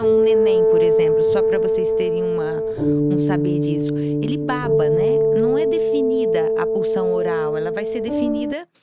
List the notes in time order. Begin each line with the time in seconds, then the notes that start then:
0.00 A3
2.77 D3
4.63 A3
8.07 D4